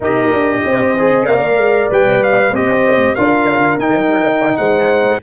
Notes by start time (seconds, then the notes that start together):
0.00 D#4 G4 A#4 D#5
0.32 D4
0.64 C4 C5
0.98 G#4
1.25 A#3 A#4 D5 F5
1.57 G#3
1.91 G3 B4 G5
2.23 F5
2.51 C4 G4 C5 D#5
3.15 D4 F4 A#4 F5
3.78 D#4 G5
4.57 G#3 C5 F#5